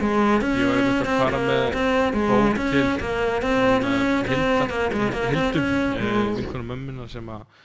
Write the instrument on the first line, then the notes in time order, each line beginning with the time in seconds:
cello
0.00 G#3
0.41 C#4
1.05 C4
1.30 A#3
1.73 C4
2.13 G#3
2.56 C#4
2.99 A#3
3.41 C4
3.82 C#4
4.27 C4
4.69 A#3
4.92 G#3
5.11 A#3
5.34 C4
5.54 C#4
6.00 G#3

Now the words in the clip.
Og ég var einmitt að fara með bók til hennar Hildar, eh, Hildu eh, vinkona mömmuna sem að